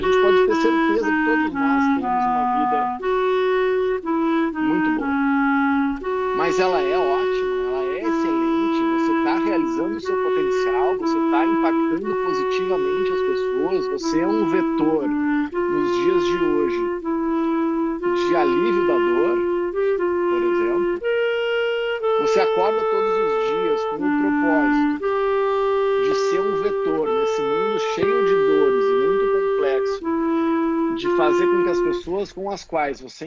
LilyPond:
\new Staff \with { instrumentName = "clarinet" } { \time 4/4 \tempo 4 = 60 fis'8 e'8 dis'8 cis'8 b4 fis'4 | e'8 dis'8 cis'4 fis'2 | e'2 fis'4 e'4 | fis'2 e'4 d'8 f'8~ |
f'4 e'4 f'4.~ f'16 g'16 | f'4 ais'4 a'2 | d'4 g'2 a'4 | g'2 e'4 f'4 | }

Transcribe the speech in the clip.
gente pode ter certeza que todos nós temos uma vida muito boa. Mas ela é ótima, ela é excelente, você está realizando o seu potencial, você está impactando positivamente as pessoas, você é um vetor nos dias de hoje de alívio da dor, por exemplo. Você acorda todos os dias com o propósito de ser um vetor nesse mundo cheio de dores e muito complexo, de fazer com que as pessoas com as quais você